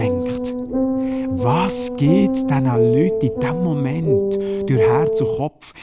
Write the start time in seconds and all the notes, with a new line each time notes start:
0.00 B3
0.72 C4
1.38 B3
2.06 C4
2.72 A3
3.36 B3
4.05 G3
4.74 A3